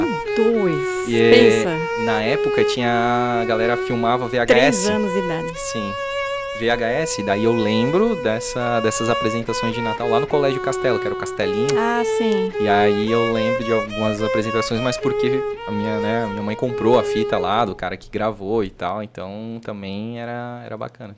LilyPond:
\new Staff \with { instrumentName = "violin" } { \time 4/4 \tempo 4 = 108 ais'8 gis'8 fis'4 gis'4 ais'4 | gis'4 fis'2. | b'2 cis''2 | b'2.~ b'8 cis''8~ |
cis''4 b'8 ais'8 gis'8 fis'4.~ | fis'8 gis'4 a'4 gis'4 cis''8 | c''8 cis''8 dis''8 c''8 cis''8 dis''8 gis'4 | ais'2 gis'2 | }